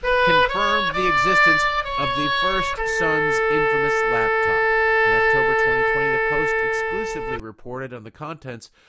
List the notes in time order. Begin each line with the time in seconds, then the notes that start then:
0.03 B4
0.48 C#5
0.93 D5
1.84 C#5
2.77 A4